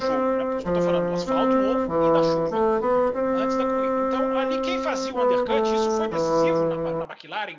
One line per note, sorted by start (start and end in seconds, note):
0.00 0.61 C4
0.64 1.25 F3
1.25 1.88 C4
1.88 2.50 E3
2.50 2.80 A3
2.80 3.11 B3
3.13 5.14 C4
5.14 5.45 B3
5.46 6.09 A3
6.10 7.04 E3